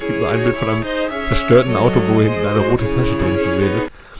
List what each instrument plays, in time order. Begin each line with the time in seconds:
0.00 cello C#4, viola E4, violin G#4 C#5
0.27 cello D#4, viola F#4
0.54 cello E4, viola G#4, violin C#5
0.81 cello D#4, violin C5 D#5
1.09 cello C#4, violin C#5 E5
1.66 cello F#3, viola A4, violin D#5
2.22 cello G#3, viola G#4, violin C5
2.50 viola F#4
2.76 cello C#3, viola E4, violin G#4 C#5
3.34 cello C#4
3.59 cello B3, viola D#4